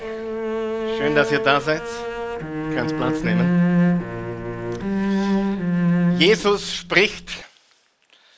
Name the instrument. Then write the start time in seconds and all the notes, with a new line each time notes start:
cello
0.00 A3
1.60 A#3
2.41 D#3
3.22 F3
3.99 A#2
4.80 G3
5.57 F3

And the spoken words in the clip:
Schön, dass ihr da seid. Ihr könnt Platz nehmen. Jesus spricht